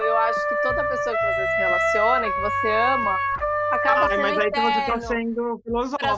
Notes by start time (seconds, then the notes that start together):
0.00 D5
1.11 E5
2.23 C#5
3.40 D5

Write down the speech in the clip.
Eu acho que toda pessoa que você se relaciona, que você ama, acaba Ai, sendo mas aí eterno. você tá sendo pra filosófica.